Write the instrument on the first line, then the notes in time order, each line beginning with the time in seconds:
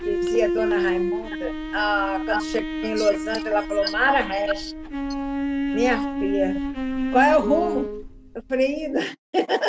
viola
0.00 F4
1.23 D#4
4.90 C#4
6.73 C4
7.38 G#3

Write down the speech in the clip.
dizia Dona Raimunda. Ah, quando cheguei em Los Angeles, ela falou, Mara Resch, minha filha, qual é o rumo? Eu falei,